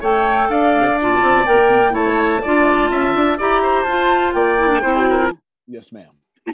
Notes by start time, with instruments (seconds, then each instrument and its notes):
0.00 bassoon A3, clarinet A4, oboe C#5, flute G5
0.48 bassoon D4, oboe D5, flute F5
1.01 clarinet F4, flute A5
1.22 bassoon C4
1.45 bassoon A#3, clarinet A#4, flute G5
1.90 bassoon A3, clarinet E4, oboe C#5, flute A5
2.41 bassoon D4, clarinet F4, oboe D5
2.90 bassoon C#4, oboe E5
3.14 bassoon D4
3.37 bassoon E4, clarinet G4, oboe D5, flute A#5
3.62 oboe C5
3.83 bassoon F4, clarinet F4, flute A5
4.33 bassoon A#3, oboe D5, flute G5
4.58 clarinet E4
4.67 clarinet D4
4.81 bassoon C4, clarinet E4, oboe C5
5.09 oboe A#4